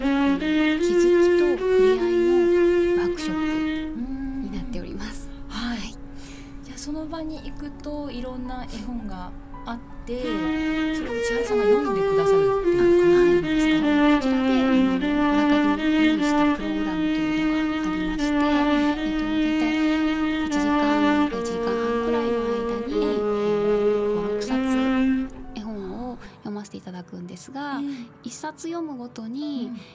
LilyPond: \new Staff \with { instrumentName = "viola" } { \time 4/4 \tempo 4 = 76 cis'8 dis'8 f'4 fis'8 f'4. | dis'4 cis'2.~ | cis'1~ | cis'4 dis'4 ais'8 gis'8 g'4 |
f'4 dis'8 d'8 c'4 d'4 | dis'8 d'8 dis'2 d'4 | dis'2 d'4 ais4~ | ais4 gis2 c'4 | }